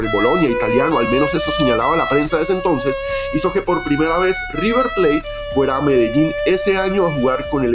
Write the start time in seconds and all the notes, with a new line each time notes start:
0.03 E5
0.47 B4
0.90 C#5
1.34 D5
1.80 E5
2.29 C#5
3.67 F#5
4.54 E5
5.23 D5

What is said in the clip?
el Bolonia italiano, al menos eso señalaba la prensa de ese entonces, hizo que por primera vez River Plate fuera a Medellín ese año a jugar con el